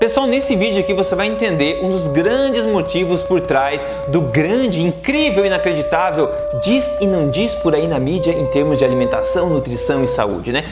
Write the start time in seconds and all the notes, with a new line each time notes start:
0.00 C#5
5.13 D5
8.15 C5
9.70 B4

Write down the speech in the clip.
Pessoal, nesse vídeo aqui você vai entender um dos grandes motivos por trás do grande, incrível, inacreditável diz e não diz por aí na mídia em termos de alimentação, nutrição e saúde, né?